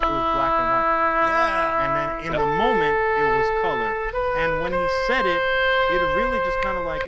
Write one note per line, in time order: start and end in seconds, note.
0.00 2.35 E4
2.36 4.13 A4
4.13 4.71 B4
4.71 7.06 C5